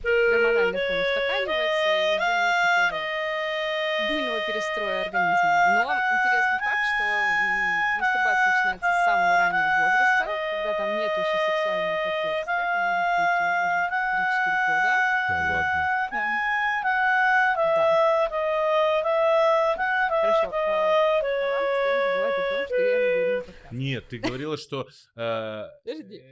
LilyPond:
\new Staff \with { instrumentName = "clarinet" } { \time 4/4 \tempo 4 = 82 ais'4 cis''4 dis''4 f''4 | dis''2. f''4 | fis''4 gis''2 fis''4 | f''4 fis''4 dis''2~ |
dis''4 f''2 fis''4~ | fis''2 gis''4 fis''4 | e''4 dis''4 e''4 fis''8 e''8 | dis''4 cis''2 b'4 | }